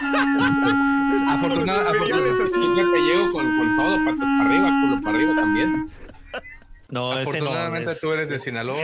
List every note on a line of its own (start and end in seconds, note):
0.00 1.67 C#4
1.69 2.09 G#4
2.09 2.50 F#4
2.50 3.34 F4
3.34 4.16 D#4
4.16 5.00 C#4
5.02 5.85 D#4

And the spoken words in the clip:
Afortunadamente, así. Yo que llego con, con todo, patas para arriba, culo para arriba también. No, Afortunadamente ese tú eres de Sinaloa.